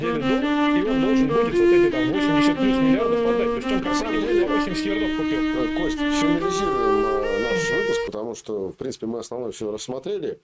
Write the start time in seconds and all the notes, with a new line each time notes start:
0.02 A#3
0.21 C4
0.42 D4
0.86 C4
1.28 A#3
1.52 F4
1.91 D#4
2.14 D4
2.55 C4
2.97 A#3
3.62 C4
3.83 D4
4.05 D#4
4.27 F4
4.47 D4
4.69 D#4
5.97 D4
6.40 G4
7.23 A#4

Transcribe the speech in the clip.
деле долг, и он должен будет вот эти там 80 плюс миллиардов отдать. То есть он как На минимум деле, 80 ярдов купил. Э, Кость, финализируем э, наш выпуск, потому что, в принципе, мы основное все рассмотрели.